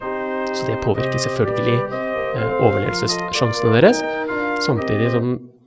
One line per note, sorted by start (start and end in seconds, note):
0.00 0.96 C4
0.00 0.96 D#4
0.00 0.94 G4
0.00 0.93 C5
0.94 1.42 C3
0.94 2.36 G4
0.94 1.42 C5
0.94 1.41 D#5
1.42 1.90 G3
1.42 1.89 B4
1.42 1.90 D5
1.89 2.15 C4
1.89 2.85 C5
1.89 2.37 D#5
2.15 2.39 A#3
2.36 2.62 A3
2.36 2.84 C4
2.36 3.08 F5
2.62 2.82 G3
2.82 3.29 F3
2.82 3.79 F4
2.88 3.08 A#4
3.08 3.32 A4
3.08 3.31 D#5
3.33 3.80 A#3
3.33 5.00 A#4
3.33 3.81 D5
3.81 4.28 D#4
3.81 4.27 G5
4.27 4.77 D4
4.27 4.75 F4
4.27 4.74 F5
4.75 5.24 C4
4.75 5.23 G4
4.75 5.24 D#5
5.01 5.24 C5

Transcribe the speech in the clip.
Så det påvirker selvfølgelig eh, overlevelsessjansene deres. Samtidig som